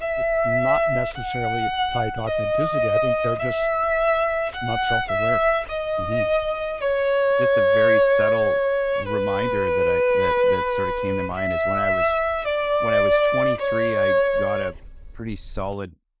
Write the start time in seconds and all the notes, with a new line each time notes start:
0.00 E5
1.14 F#5
2.26 D#5
3.39 E5
4.53 F#5
5.07 E5
5.68 D#5
6.80 C#5
9.05 B4
11.36 E5
12.44 D5
13.59 C#5